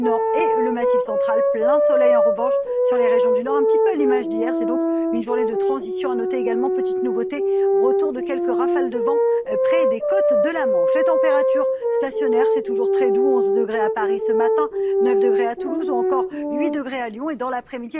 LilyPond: \new Staff \with { instrumentName = "horn" } { \time 4/4 \tempo 4 = 114 a'4. b'8 cis''4 d''4~ | d''8 cis''8 b'4. a'4 gis'8 | e'2 a'8 g'8 fis'4~ | fis'2 g'4. f'8~ |
f'4 ais'4 c''4 d''4 | c''2~ c''8 ais'8 a'4 | g'2 a'8 g'8 a'4 | g'4. fis'16 e'16 fis'4 d'4 | }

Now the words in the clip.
Nord et le Massif central. Plein soleil en revanche sur les régions du Nord, un petit peu à l'image d'hier. C'est donc une journée de transition. À noter également, petite nouveauté, retour de quelques rafales de vent euh, près des côtes de la Manche. Les températures stationnaires, c'est toujours très doux. 11 degrés à Paris ce matin, 9 degrés à Toulouse ou encore 8 degrés à Lyon. Et dans l'après-midi,